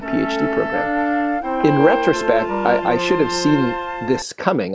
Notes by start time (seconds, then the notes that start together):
0.00 A3 C#4 A4 E5
0.71 D4 F5
1.39 C4 E4 C5 G5
1.76 A#3
2.08 A3 F4 A5
2.47 G3 A#4
2.81 F3 C5
3.53 F4